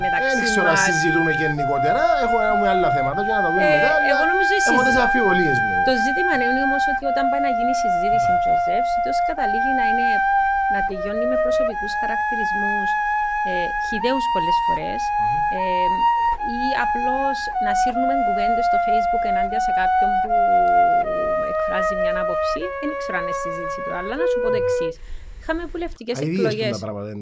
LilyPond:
\new Staff \with { instrumentName = "flute" } { \time 4/4 \tempo 4 = 77 g''2 f''2 | g''1~ | g''4 f''2. | g''2 dis''4 gis''4~ |
gis''2 ais''4 gis''4 | ais''4 gis''4. fis''8 f''4~ | f''4 fis''4 f''4 dis''4~ | dis''4 cis''2 b'4 | }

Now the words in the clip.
μεταξύ μα. Δεν ξέρω να συζητούμε γενικότερα. Έχουμε άλλα θέματα και να τα δούμε ε, μετά. Εγώ νομίζω Έχω τις αμφιβολίες μου. Εγώ. Το ζήτημα είναι όμως ότι όταν πάει να γίνει συζήτηση, Τζοζεφ, ότι ω καταλήγει να, είναι, να τελειώνει με προσωπικούς χαρακτηρισμούς ε, χιδαίους πολλές ε, ή απλώς να σύρνουμε κουβέντες στο facebook ενάντια σε κάποιον που εκφράζει μια άποψη. Δεν ξέρω αν είναι συζήτηση τώρα, αλλά να σου πω το εξής. Είχαμε βουλευτικές εκλογές.